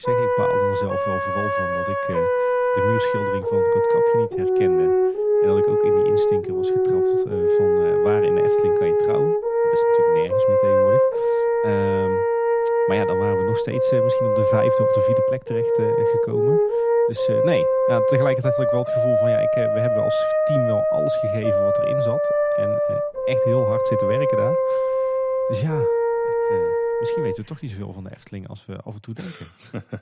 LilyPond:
\new Staff \with { instrumentName = "horn" } { \time 4/4 \tempo 4 = 70 b'4 cis''4. b'4. | ais'4 fis'4 gis'4. fis'8~ | fis'8 gis'2~ gis'8 ais'4 | c''4 ais'2. |
c''2 ais'4 gis'8 ais'8 | c''4. d''8 dis''2~ | dis''4 d''2 c''4~ | c''2 ais'2 | }